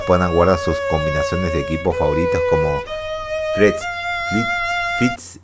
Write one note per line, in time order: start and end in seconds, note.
0.00 1.87 C#5
1.90 2.84 B4
2.86 3.80 D#5
3.80 5.16 F5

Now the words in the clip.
pueden guardar sus combinaciones de equipos favoritos como Freds, Fleet, Fits